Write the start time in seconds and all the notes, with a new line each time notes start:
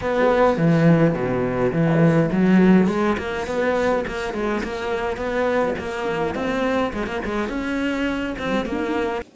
0.01 B3
0.57 E3
1.14 B2
1.72 E3
2.31 F#3
2.87 G#3
3.17 A#3
3.46 B3
4.07 A#3
4.33 G#3
4.63 A#3
5.16 B3
5.78 A#3
6.34 C4
6.93 G#3
7.06 A#3
7.24 G#3
7.48 C#4
8.38 C4
8.65 A#3